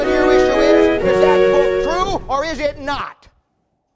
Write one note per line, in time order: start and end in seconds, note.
0.00 1.01 B3
0.00 0.51 D#4
0.00 0.51 F#4
0.00 1.00 D#5
0.52 0.99 E4
0.52 0.99 G#4
0.99 2.02 F#3
0.99 1.99 F#4
0.99 1.99 A#4
0.99 2.02 C#5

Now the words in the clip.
and your issue is is that book true or is it not?